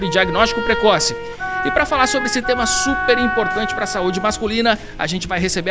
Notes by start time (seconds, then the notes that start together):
0.00 A#4
1.38 F#4
1.89 G#4
2.42 F#4